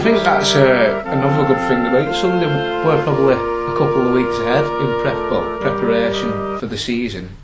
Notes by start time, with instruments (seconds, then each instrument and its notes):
0.00 bassoon G3, clarinet G4, oboe A#4, flute E5
1.03 bassoon F3, clarinet C4, oboe A4, flute F5
2.03 bassoon A3, clarinet F4, oboe C5
3.07 bassoon A#3, oboe A#4, flute D5
5.09 bassoon A3
5.59 bassoon G3, clarinet G4
6.11 flute D#5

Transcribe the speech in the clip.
I think that's uh, another good thing about Sunday. We're probably a couple of weeks ahead in prep, well, preparation for the season